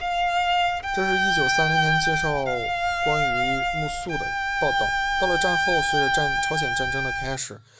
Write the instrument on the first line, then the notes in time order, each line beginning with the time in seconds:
violin
0.00 F5
0.82 G5
2.45 F5
4.08 G5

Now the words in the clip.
这是一九三零年介绍关于木宿的报道。到了战后，随着战朝鲜战争的开始，